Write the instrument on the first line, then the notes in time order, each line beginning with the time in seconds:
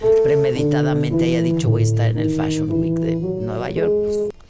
tuba
0.01 A3
0.55 D3
1.11 E3
1.64 A2
2.14 D#3
2.69 E3
3.21 F#3
3.75 G#3